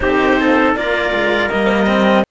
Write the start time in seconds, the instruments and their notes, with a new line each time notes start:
0.00 cello C4 D#4, trumpet G4, clarinet C5
0.40 trumpet A4
0.74 cello A#3 F4, trumpet A#4, clarinet D5
1.13 cello G#3
1.49 cello G3 A#3, clarinet D#5
1.86 cello C4